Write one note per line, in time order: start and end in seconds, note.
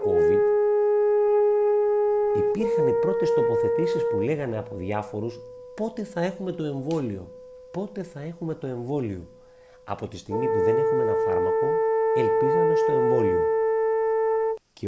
0.00 2.57 G#4
2.59 4.31 A#4
4.31 10.30 B4
10.30 14.58 A4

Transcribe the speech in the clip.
COVID, υπήρχαν οι πρώτες τοποθετήσεις που λέγανε από διάφορους πότε θα έχουμε το εμβόλιο; Πότε θα έχουμε το εμβόλιο; Από τη στιγμή που δεν έχουμε ένα φάρμακο, ελπίζαμε στο εμβόλιο. Και